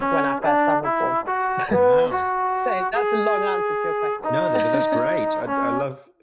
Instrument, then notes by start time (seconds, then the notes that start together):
trombone
0.00 C#4
0.42 D4
0.83 E4
1.26 F#4
1.71 B3
2.11 F#4
2.94 G#4
4.23 D#4
5.46 C#4